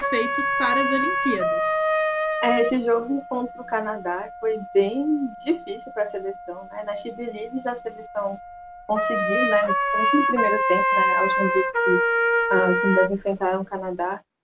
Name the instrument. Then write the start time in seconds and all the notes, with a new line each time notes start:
trumpet
0.00 C#5
1.39 D#5
2.74 F5
8.95 D#5
9.66 C#5
10.36 C5
11.74 A#4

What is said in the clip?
feitos para as Olimpíadas. É, esse jogo contra o Canadá foi bem difícil para a seleção. Né? Na Chibilives, a seleção conseguiu, né, principalmente no primeiro tempo, né, a última vez que as meninas enfrentaram o Canadá,